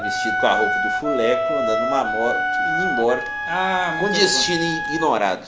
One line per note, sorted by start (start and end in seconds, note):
0.00 1.02 F#5
1.02 2.02 E5
2.02 3.04 F#5
3.07 5.08 G#5